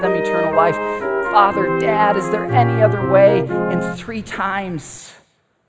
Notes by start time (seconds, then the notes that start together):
0.00 G3 D#4 A#4 D#5
0.50 G#3 G#4 C5
0.99 C#4 E4 G4 A#4
1.24 F4
1.49 E3 C4 G4 C5
1.99 F3 F4 A#4
2.22 G#4
2.47 A#2 C#4 G4
2.99 C3 C4 E4
3.25 A#3
3.47 F3 G#3 C4 F4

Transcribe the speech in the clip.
them eternal life, Father, Dad, is there any other way? And three times